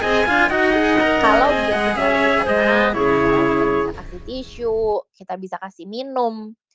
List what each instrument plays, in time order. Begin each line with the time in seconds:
0.00 cello C4 G#4, clarinet D#5, trumpet G#5
0.26 cello D4 F4, clarinet F5
0.49 cello D#4 F#4, clarinet D#5, trumpet F#5
0.73 cello G#4
1.00 cello A#4
1.20 cello C#4
1.45 cello C4 G#4, trumpet G#5
1.72 cello G#3, trumpet F#5
1.95 cello C#4, clarinet C#5, trumpet E5
2.42 cello G#3, clarinet C5, trumpet D#5
2.92 cello C#3 E4, clarinet G#4, trumpet C#5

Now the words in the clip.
gitu. Kalau dia sudah lebih tenang, misalnya kita bisa kasih tisu, kita bisa kasih minum.